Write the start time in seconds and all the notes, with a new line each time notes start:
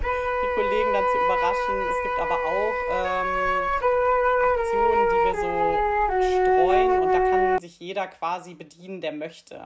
0.02 B4
3.04 C#5
3.81 B4
4.56 A#4
5.33 G#4
6.08 F#4